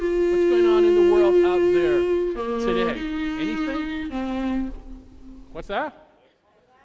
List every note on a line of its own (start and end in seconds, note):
0.00 2.35 F4
2.35 2.94 A#3
2.95 4.09 D#4
4.09 4.68 C4